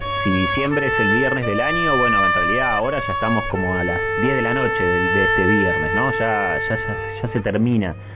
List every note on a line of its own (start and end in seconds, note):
0.00 0.70 C#5
0.70 1.41 A4
1.41 2.82 D5
2.82 3.53 C#5
3.53 7.41 A4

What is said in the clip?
si diciembre es el viernes del año, bueno, en realidad ahora ya estamos como a las 10 de la noche de, este viernes, ¿no? Ya, ya, ya, se termina.